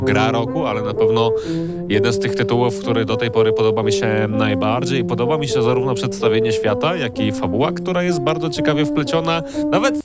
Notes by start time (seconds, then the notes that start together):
0.00 C3
0.46 C4
0.69 B3
0.95 A3
1.44 E3
1.67 F3
1.91 G3
2.83 C4
3.09 B3
3.32 A3
3.81 G3
4.31 C4
4.76 F3
5.23 A#3
5.48 A3
5.71 G3
6.20 A3
6.65 B3
7.15 C4
7.62 F3
8.07 F4
8.56 D4
9.05 C#4
9.53 D4